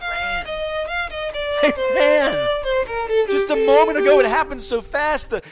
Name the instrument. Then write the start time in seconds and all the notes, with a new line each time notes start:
violin
0.00 F5
0.45 D#5
0.87 F5
1.10 D#5
1.33 D5
1.76 C5
2.20 D5
2.63 C5
2.86 A#4
3.08 A4
3.27 G4
3.52 A4
3.95 G4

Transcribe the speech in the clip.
ran. They ran. Just a moment ago, it happened so fast. The,